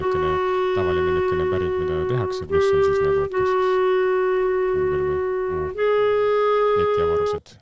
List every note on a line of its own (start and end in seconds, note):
0.00 2.45 F#4
2.49 3.30 G4
3.30 5.75 F#4
5.75 7.38 G#4